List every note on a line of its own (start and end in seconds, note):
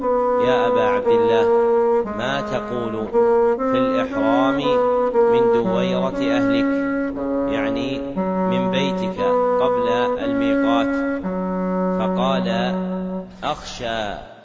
0.00 1.02 B3
1.04 2.03 A#3
2.03 3.05 G#3
3.12 3.56 A#3
3.56 4.07 C4
4.10 4.60 C#4
4.60 5.11 B3
5.12 5.63 A#3
5.63 6.10 F#3
6.10 7.11 C#4
7.14 8.14 C#3
8.14 9.15 F#3
9.15 10.17 B3
10.19 11.21 C#4
11.22 13.26 F#3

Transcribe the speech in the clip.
يا أبا عبد الله ما تقول في الإحرام من دويرة أهلك؟ يعني من بيتك قبل الميقات. فقال أخشى